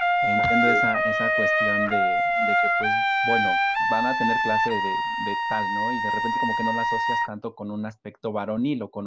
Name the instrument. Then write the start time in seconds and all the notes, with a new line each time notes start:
trumpet
0.00 F5
0.94 D#5
1.90 F5
2.83 G5
3.75 A5
4.69 A#5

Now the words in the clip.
Entiendo esa, esa cuestión de, que, pues, bueno, van a tener clase de, tal, ¿no? Y de repente como que no la asocias tanto con un aspecto varonil o con